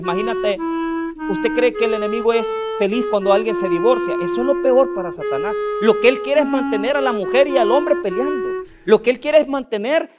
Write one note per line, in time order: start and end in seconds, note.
0.00 0.55 F#4
0.55 1.12 E4
1.15 1.71 D#4
1.71 2.27 G#4
2.27 2.85 A4
2.89 3.18 G#4
3.18 3.44 F#4
3.44 5.17 F4
5.17 6.33 G#4
6.33 6.90 C#4
6.92 7.20 G#4
7.20 7.46 F#4
7.46 8.04 F4
8.06 8.64 F#4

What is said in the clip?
Imagínate, usted cree que el enemigo es feliz cuando alguien se divorcia. Eso es lo peor para Satanás. Lo que él quiere es mantener a la mujer y al hombre peleando. Lo que él quiere es mantener